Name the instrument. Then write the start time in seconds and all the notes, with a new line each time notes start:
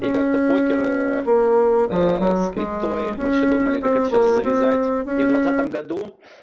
bassoon
0.00 C#4
1.25 A#3
1.91 F3
2.19 F#3
2.56 G#3
3.16 C#4
3.81 C4
4.10 A#3
4.43 C4
5.05 C#4